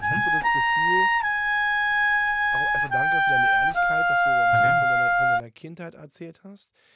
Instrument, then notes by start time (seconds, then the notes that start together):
clarinet
0.00 G#5
0.42 A#5
1.22 G#5
2.89 G5
3.73 F5